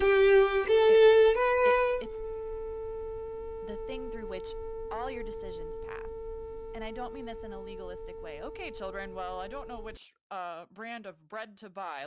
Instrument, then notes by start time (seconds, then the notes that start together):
violin
0.00 G4
0.67 A4
1.35 B4
2.01 A4